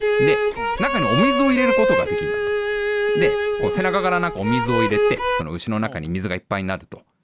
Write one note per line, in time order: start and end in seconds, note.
0.00 0.52 G#4
0.55 0.77 A#4
0.77 1.54 C#5
1.54 2.05 C5
2.05 4.38 G#4
4.42 4.67 A#4
4.67 4.90 B4
4.90 5.16 G#4
5.17 5.42 B4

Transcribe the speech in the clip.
でうん。中にお水を入れることができるんだと。でこう背中からなんかお水を入れてその牛の中に水がいっぱいになると。